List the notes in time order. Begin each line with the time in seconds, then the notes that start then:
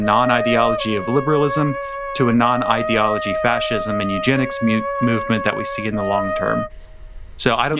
0.00 D#5
0.78 C#5
2.37 D#5
4.33 C#5
5.90 D#5